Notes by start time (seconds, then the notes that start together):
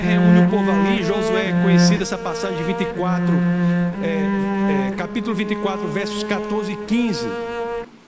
0.00 F3
0.49 G3
0.98 A3
1.45 F3
1.99 A#3
2.94 F3
3.93 G3
4.94 G#3
6.88 A#3